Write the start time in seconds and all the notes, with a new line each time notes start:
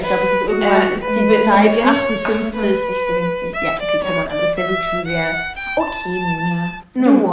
0.02 B4
0.48 F#4
1.01 B4
1.51 C#5
2.53 B4
3.53 E5
3.79 D5
4.02 C#5
4.30 D5
4.56 E5
5.04 F#5
5.55 G5
5.80 A5